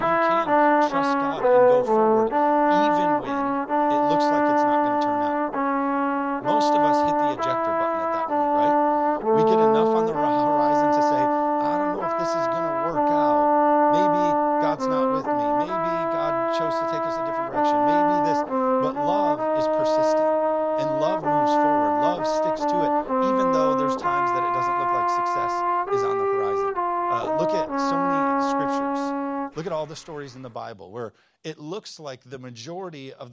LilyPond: \new Staff \with { instrumentName = "trombone" } { \time 4/4 \tempo 4 = 65 e'8 d'8 cis'8 b8 a8 d'4 cis'8 | d'2 cis'4 d'4 | e'4 d'4 a4 d'4~ | d'4 e'4 d'2 |
c'8 d'8 e'2 d'4 | c'8 d'8 dis'2 d'4 | dis'8 d'8 c'4 f'2 | g'4 f'8 dis'8 cis'2 | }